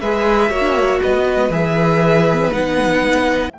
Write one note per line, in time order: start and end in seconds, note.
0.00 0.49 G#3
0.00 0.50 G#4
0.00 0.50 B4
0.00 1.00 E5
0.49 0.99 A#3
0.49 1.50 F#4
0.49 1.00 C#5
1.02 1.49 B3
1.02 3.50 B4
1.02 1.52 D#5
1.49 2.49 E3
1.49 2.51 G#4
1.49 2.51 E5
2.51 3.50 B3
2.51 3.50 D#4
2.51 3.50 F#5